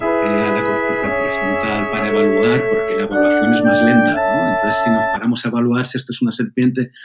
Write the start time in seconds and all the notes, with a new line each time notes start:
0.00 E4 G#4 B4 E5
1.03 C#4 C#5
2.06 A3 A4
3.10 D4 D5 F#5
3.63 G5
4.12 C#4 E5 A5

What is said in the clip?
eh, a la corteza prefrontal para evaluar, porque la evaluación es más lenta, ¿no? Entonces, si nos paramos a evaluar si esto es una serpiente